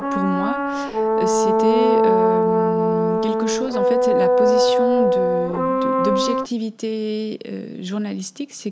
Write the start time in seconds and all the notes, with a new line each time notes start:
0.00 C#4
0.91 A3
3.68 B3
5.55 C4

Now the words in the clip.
Pour moi, euh, c'était euh, quelque chose, en fait, la position de- de- d'objectivité euh, journalistique, c'est